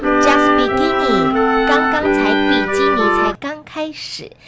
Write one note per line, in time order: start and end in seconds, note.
0.00 0.68 B3
0.00 0.67 D4
0.00 1.34 G4
0.00 0.67 D5
0.67 1.99 C4
0.67 1.31 C4
0.67 1.34 E5
1.31 1.98 A3
1.31 2.01 A4
1.31 2.00 F#5
1.99 3.34 G3
1.99 2.66 D4
1.99 2.98 B4
1.99 2.67 G5
2.67 2.98 G4
2.67 3.33 D5
2.98 3.32 F4
2.98 3.32 A4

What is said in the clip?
，Just beginning。刚刚才比基尼才刚开始，